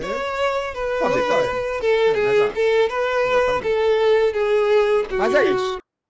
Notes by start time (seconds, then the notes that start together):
0.02 C#5
0.74 B4
1.80 A4
2.14 G#4
2.55 A4
2.89 B4
3.62 A4
4.33 G#4
5.10 F#4